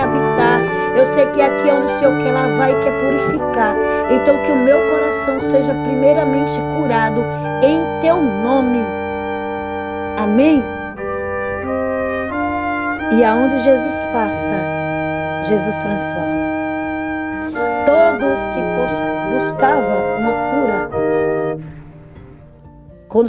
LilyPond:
<<
  \new Staff \with { instrumentName = "trumpet" } { \time 4/4 \tempo 4 = 89 d''2 e''8 fis''16 g''16 fis''4 | e''4 d''4 e''2 | fis''2. g''4~ | g''1~ |
g''16 d''4 dis''4 f''4 g''8.~ | g''1~ | g''2 f''4 g''4~ | g''4 f''2 dis''4 | }
  \new Staff \with { instrumentName = "horn" } { \time 4/4 fis'8 g'8 a'4 b'4 a'4~ | a'8 g'8 fis'4 b'4 a'4~ | a'2. ais'4~ | ais'1~ |
ais'16 b'4 c''4 ais'4.~ ais'16~ | ais'1~ | ais'2.~ ais'8 gis'8 | ais'8 g'8 c''4 ais'8 gis'8 g'4 | }
  \new Staff \with { instrumentName = "trombone" } { \time 4/4 a4 d'2. | cis'4 d'2 cis'4 | d'1~ | d'1~ |
d'16 g'2 f'4 dis'8.~ | dis'1~ | dis'2 d'4 dis'4~ | dis'2 d'4 ais4 | }
  \new Staff \with { instrumentName = "tuba" } { \time 4/4 d8 e8 fis4 g4 d4 | a4 b8 a8 g4 a4 | d2. g4~ | g1~ |
g4~ g16 c'4 d'4 dis'8.~ | dis'4~ dis'16 dis2~ dis8. | dis'2 ais8 gis8 g8 f8 | dis4 gis4 ais4 dis4 | }
>>